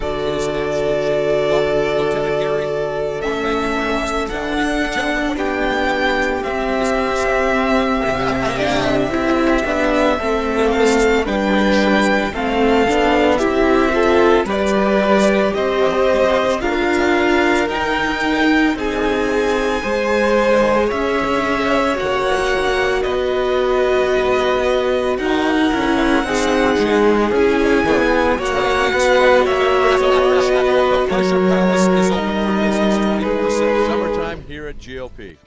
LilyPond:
<<
  \new Staff \with { instrumentName = "violin" } { \time 4/4 \tempo 4 = 56 d''2. e''4 | fis''4 g''4 e''2 | d''16 e''4.~ e''16 f''8 g''4 f''8~ | f''8 e''4 d''4 dis''4 f''8~ |
f''8 g''4 gis''2 e''8~ | e''8 fis''4 dis''2 fis''8~ | fis''4. gis''4 fis''4 e''8 | dis''4 cis''4 dis''4 b'4 | }
  \new Staff \with { instrumentName = "violin" } { \time 4/4 a'1~ | a'4 g'2.~ | g'4. a'4 b'4 a'8~ | a'8 g'8 a'8 b'4 c''4 ais'8~ |
ais'4. gis'4 c''4 cis''8~ | cis''4. b'2 ais'8~ | ais'8 gis'2 cis''8 b'8 cis''8~ | cis''8 b'8 ais'2 gis'4 | }
  \new Staff \with { instrumentName = "viola" } { \time 4/4 fis'2. cis'4 | d'2 c'2 | d'8 e'8 d'8 c'4 d'4 c'8 | d'8 e'8 f'8 g'2 f'8~ |
f'8 dis'2 gis'4.~ | gis'8 fis'2.~ fis'8 | e'8 dis'4 e'4 fis'4.~ | fis'2 dis'2 | }
  \new Staff \with { instrumentName = "cello" } { \time 4/4 d2. a4 | d'4 b4 c'4. c8~ | c8 c'8 b8 a4 g4 a8 | b8 c'4 g4 c'4 d'8~ |
d'8 dis'4 c'4 gis4 cis'8~ | cis'8 ais4 b2 dis'8 | cis'8 c'8 gis8 cis'8 b8 ais8 b8 ais8 | b4 fis4 g4 gis4 | }
>>